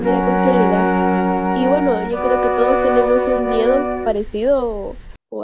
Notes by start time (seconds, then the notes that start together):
0.00 F#3 C#4 A#4 F#5
2.09 B3 D5
2.17 F#4